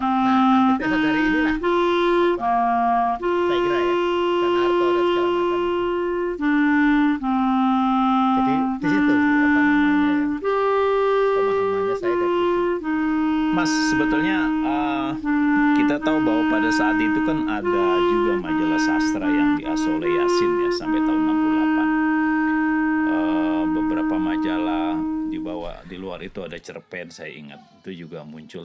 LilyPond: \new Staff \with { instrumentName = "clarinet" } { \time 4/4 \tempo 4 = 75 c'4 dis'4 f'4 ais4 | f'1 | d'4 c'2 d'4~ | d'4 g'2 f'4 |
dis'2. d'4 | dis'2 f'4 dis'4 | d'8 dis'8 f'4 dis'2~ | dis'1 | }